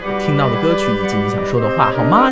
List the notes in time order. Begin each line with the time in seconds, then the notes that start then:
0.00 G3 G4 B4 D5
1.55 C4 C5 D#5
1.94 D4 A#4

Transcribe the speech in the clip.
听到的歌曲以及你想说的话，好吗？